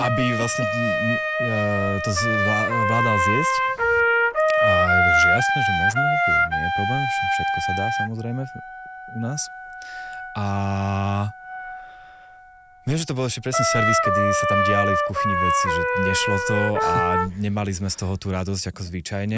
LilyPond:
\new Staff \with { instrumentName = "trumpet" } { \time 4/4 \tempo 4 = 111 dis''1 | d''4 c''2 ais'4 | dis''4 f''4 g''4 f''4 | g''2. fis''4~ |
fis''1~ | fis''1~ | fis''4 e''4 d''2 | cis''4 b'2 a'4 | }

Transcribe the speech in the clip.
aby vlastne e, to vládal zjesť. A je, že jasné, že môžeme, nie je problém, vš- všetko sa dá samozrejme u nás. A Viem, že to bol ešte presne servis, kedy sa tam diali v kuchyni veci, že nešlo to a nemali sme z toho tú radosť ako zvyčajne.